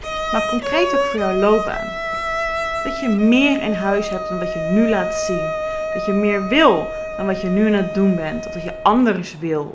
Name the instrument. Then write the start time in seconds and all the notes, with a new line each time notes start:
violin
0.03 D#5
0.61 C#5
1.17 D#5
1.72 E5
3.17 D#5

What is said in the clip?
Maar concreet ook voor jouw loopbaan. Dat je meer in huis hebt dan wat je nu laat zien. Dat je meer wil dan wat je nu aan het doen bent. Of dat je anders wil.